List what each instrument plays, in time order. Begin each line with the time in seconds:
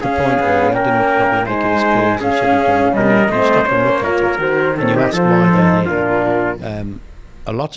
0.00 horn C#4, cello C#4, trumpet G#4, flute F5
0.39 cello B3
0.72 cello A#3, trumpet A#4, flute G5
1.46 cello G#3, horn D#4, trumpet C5, flute G#5
2.19 horn C#4, cello C#4, trumpet G#4, flute F5
2.92 cello G3, trumpet A#4, flute D#5
3.28 cello A3, horn C4, trumpet C5
3.65 cello A#3, horn C#4, flute C#5
4.03 horn F4, trumpet A#4
4.37 cello D#3, horn F#4, flute C5
4.77 horn C4, trumpet A4, flute C#5
4.96 trumpet G4, flute D#5
5.12 cello F3, horn F4, trumpet A4, flute C5
5.51 horn D#4
5.85 cello A#2, horn D4, trumpet F4, flute A#4